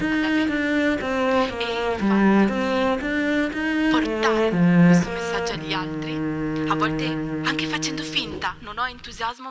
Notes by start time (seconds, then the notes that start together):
0.00 D#4
0.48 D4
1.00 C4
1.49 A#3
2.00 G3
2.48 C4
3.01 D4
3.52 D#4
4.03 A3
4.52 F3
5.03 A#3
5.54 D#3